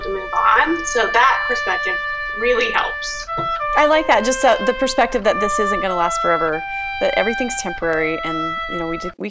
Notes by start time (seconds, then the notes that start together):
0.00 D5
3.26 E5
3.59 D5
3.91 C5
5.23 D5
5.86 E5
6.52 G5
7.81 E5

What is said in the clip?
to move on. So that perspective really helps. I like that. Just uh, the perspective that this isn't going to last forever, that everything's temporary, and you know we we